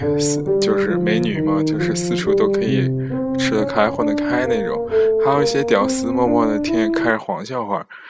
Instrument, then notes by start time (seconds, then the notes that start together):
tuba
0.00 D3
0.45 G3
0.88 F3
1.33 D#3
1.78 F3
2.25 G3
2.66 C3
3.10 C4
3.57 C#4
3.97 D4
4.44 A#3
4.89 A3
5.35 A#3
5.79 C4
6.25 D4
6.67 E4